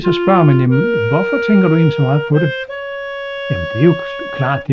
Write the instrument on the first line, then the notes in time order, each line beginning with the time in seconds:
clarinet
0.02 F4
0.68 A#4
2.32 C5
2.68 C#5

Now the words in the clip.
Så spørger man, jamen, hvorfor tænker du egentlig så meget på det? Jamen, det er jo klart, det